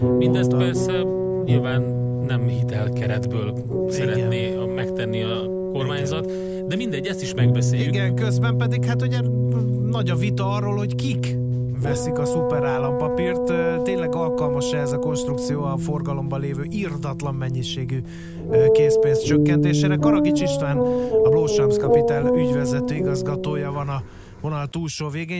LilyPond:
\new Staff \with { instrumentName = "tuba" } { \time 4/4 \tempo 4 = 81 b,4 fis4 b,2~ | b,4 fis2.~ | fis2 b,2~ | b,1 |
b1~ | b4 e2.~ | e4 a4 d4 d'8 cis'8 | b8 a8 gis8 ais8 b4 fis4 | }